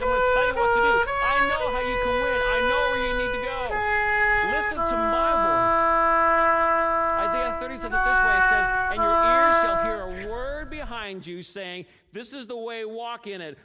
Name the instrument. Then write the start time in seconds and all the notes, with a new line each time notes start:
oboe
0.00 B4
0.55 A#4
1.06 C#5
1.59 B4
3.69 G#4
4.75 E4
7.90 F#4
8.95 E4